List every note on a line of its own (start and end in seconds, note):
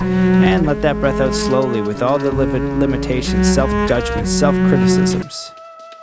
0.00 0.63 F#3
0.66 1.94 G#3
1.94 3.24 C#3
3.26 3.58 F#3
3.58 3.90 G#3
3.91 4.22 A#3
4.22 5.20 F#3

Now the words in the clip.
and let that breath out slowly with all the limitations, self judgments, self criticisms,